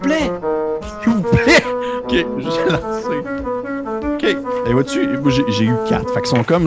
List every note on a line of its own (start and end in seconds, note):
0.00 0.18 F#3
0.18 0.38 F3
0.40 0.80 D#3
0.80 1.20 G#3
1.22 1.61 A#3
1.61 2.01 B3
2.02 2.42 B2
2.42 2.81 E3
2.81 3.01 A3
3.02 3.22 B3
3.24 3.42 C#4
3.42 3.63 B3
3.63 3.83 C#4
3.84 4.01 A3
4.01 4.21 D4
4.21 4.41 C#4
4.43 4.84 B3
4.84 5.22 C#4
5.22 5.62 B3
5.65 6.02 A3
6.02 6.42 B3